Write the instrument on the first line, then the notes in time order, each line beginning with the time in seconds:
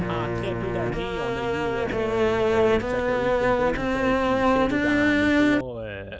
cello
0.00 A#2
0.92 A#3
1.91 A3
2.80 B3
3.76 C4
4.70 D4